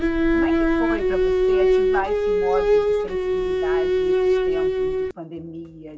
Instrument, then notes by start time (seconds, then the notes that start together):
viola
0.00 E4
0.99 F#4
2.04 G#4
3.08 F#4